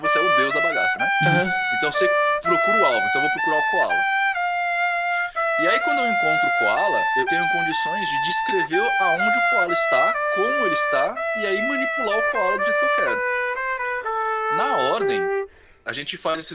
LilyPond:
\new Staff \with { instrumentName = "trumpet" } { \time 4/4 \tempo 4 = 124 d''4 e''8 fis''8 g''4 fis''4 | d''4 e''4 fis''4 a''4 | g''4 f''2 e''4 | f''2 a''4 g''4 |
a''2 g''4 f''4 | e''4 d''2 e''4~ | e''4 d''8 c''8 d''4 b'4 | c''8 b'8 a'2 g'4 | }